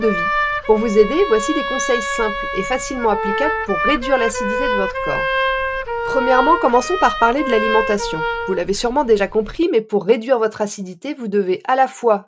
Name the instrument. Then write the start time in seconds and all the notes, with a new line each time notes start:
oboe
0.00 D5
0.63 C#5
3.10 A4
3.67 D5
4.01 C5
4.33 B4
4.93 C5
5.86 A#4
6.73 D#5
7.36 C5
7.98 A#4